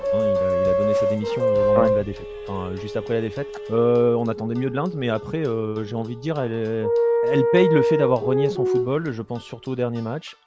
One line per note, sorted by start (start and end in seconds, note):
0.00 1.19 C#5
1.22 1.39 A#4
1.39 2.05 C5
2.05 6.81 G#4
6.81 8.17 A#4
8.20 8.54 G#4
8.55 8.89 F#4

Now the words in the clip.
Hein, il, a, donné sa démission au lendemain de la défaite. Enfin, juste après la défaite. Euh, on attendait mieux de l'Inde, mais après, j'ai envie de dire, elle, elle paye le fait d'avoir renié son football. Je pense surtout au dernier match.